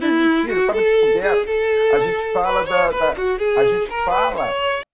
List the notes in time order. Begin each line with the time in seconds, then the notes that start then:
0.00 E4
0.48 F#4
0.72 A4
1.22 G#4
1.46 A4
2.43 B4
2.66 C#5
2.91 B4
3.17 F#4
3.38 G#4
3.90 A#4
4.10 B4
4.37 C#5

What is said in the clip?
já existia, já estava descoberto. A gente fala da, da a gente fala